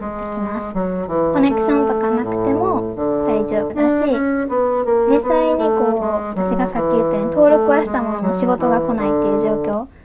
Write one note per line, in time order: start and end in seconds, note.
0.00 0.74 G#3
0.74 1.07 F#3
1.07 1.45 E3
1.49 2.22 A3
2.22 2.96 A2
2.96 3.71 D3
3.74 4.10 D4
4.10 4.47 C#4
4.48 4.85 B3
4.85 5.22 A#3
5.22 5.57 B3
5.57 5.95 A3
6.00 6.35 G#3
6.35 6.72 F#3
6.74 7.47 E3
7.47 7.84 A3
7.84 8.21 G#3
8.21 8.57 F#3
8.57 8.95 E3
8.98 9.73 D3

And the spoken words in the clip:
できます。コネクションとかなくても大丈夫だし実際にこう私がさっき言ったように登録はしたものの仕事が来ないっていう状況